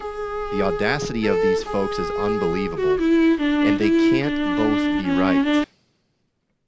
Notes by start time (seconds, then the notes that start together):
0.00 G#4
1.22 A4
1.65 G#4
2.77 F#4
2.98 E4
3.38 D4
3.80 E4
4.22 D4
5.03 C#4
5.44 D4